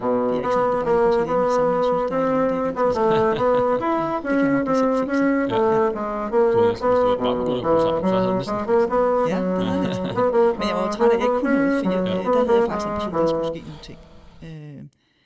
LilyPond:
\new Staff \with { instrumentName = "bassoon" } { \time 4/4 \tempo 4 = 142 b,4 b4 ais4 b4~ | b4 c'4. b8 a4 | b4 e'4 cis'4 c'4 | cis'4 a4 gis4 ais4 |
b4 b,4 e4 fis4 | gis8 ais8 b4 fis2 | b8 ais8 gis4 ais8 b8 cis'4 | fis4 b8 ais8 gis4 e4 | }